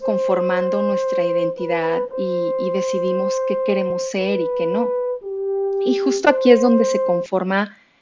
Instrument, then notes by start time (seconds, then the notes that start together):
horn
0.00 C5
1.57 B4
2.10 C5
4.17 B4
5.21 G4
6.24 C5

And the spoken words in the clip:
conformando nuestra identidad y, y decidimos qué queremos ser y qué no. Y justo aquí es donde se conforma